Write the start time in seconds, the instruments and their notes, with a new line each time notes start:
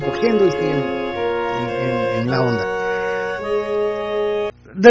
0.00 tuba C#4, horn F4, violin G#4, clarinet C#5
0.58 tuba C4
1.14 tuba A#3, violin A#4
1.68 violin C5
2.26 tuba F#3, horn A#4, violin C#5, clarinet F#5
3.38 tuba G#3, horn G#4, clarinet D#5